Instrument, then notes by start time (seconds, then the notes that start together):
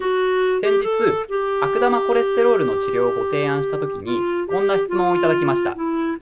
clarinet
0.00 F#4
0.62 G4
0.83 A4
1.28 G4
4.04 F4
4.47 G4
4.88 F4
5.74 E4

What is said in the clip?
先日、悪玉コレステロールの治療をご提案したときに、こんな質問をいただきました。